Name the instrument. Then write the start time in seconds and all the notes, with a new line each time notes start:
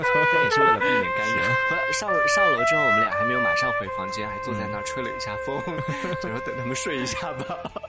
trumpet
0.02 B4
0.51 A4
0.79 B4
1.01 C5
2.07 D5
2.57 E5
3.10 D5
3.85 C5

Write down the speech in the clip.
但也是为了避免尴尬。回来上上楼之后，我们俩还没有马上回房间，还坐在那儿吹了一下风，就说等他们睡一下吧。